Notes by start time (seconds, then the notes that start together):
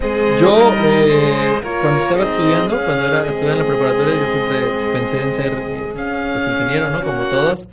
0.00 G#3 C4 G#4 D#5
0.52 G3 D#4 A#4
1.08 G#3 G#4 C5
1.62 A#3 F4 A#4 C#5
2.14 C4 D#4 G#4 D#5
2.69 C#4 F5
3.23 G#3 C4 D#5
5.93 C#4 F5
7.01 A#3 F#4 F#5